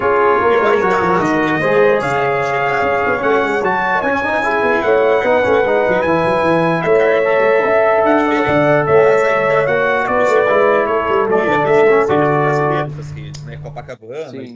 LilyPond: <<
  \new Staff \with { instrumentName = "trumpet" } { \time 4/4 \tempo 4 = 149 cis''2. dis''4~ | dis''4 f''2. | fis''4 a''4 gis''2 | fis''2. gis''4~ |
gis''4 e''2. | fis''2 e''2 | fis''4 d''2 cis''4 | d''4 e''4 d''2 | }
  \new Staff \with { instrumentName = "horn" } { \time 4/4 gis'4 ais'2. | c''4 cis''2.~ | cis''2. gis'4 | cis''4 b'2.~ |
b'4 cis''2 e''4~ | e''8 d''16 cis''16 d''4 cis''2~ | cis''4 b'2 a'4~ | a'1 | }
  \new Staff \with { instrumentName = "trombone" } { \time 4/4 f'2 fis'2 | gis'1 | cis'4 fis'4 cis'8 dis'8 e'4~ | e'4 dis'8 cis'8 dis'4 e'4~ |
e'2 a'2~ | a'1 | fis'2 e'2 | a8 d'4 cis'8 fis'2 | }
  \new Staff \with { instrumentName = "tuba" } { \time 4/4 cis'4 ais8 gis8 fis8 f8 dis4 | gis4 cis2 cis'8 b8 | a8 gis8 fis4 cis'4. b8 | a4 b8 a8 gis8 fis8 e8 fis8 |
e4 a2 cis'4 | d'4 d4 a2 | ais4 b8 a8 gis4 a8 g8 | fis8 d8 a4 d2 | }
>>